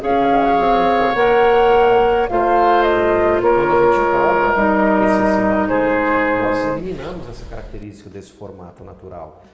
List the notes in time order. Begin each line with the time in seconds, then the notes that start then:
0.00 C#4 G#4 C#5 F5
0.58 C4
1.14 A#3 A#4 F#5
2.28 A3 F4 C5 F5
2.83 D#5
3.41 A#3 A#4 C#5
3.95 G#3
4.55 G3 D#4 D#5
5.68 G#3 G#4 C5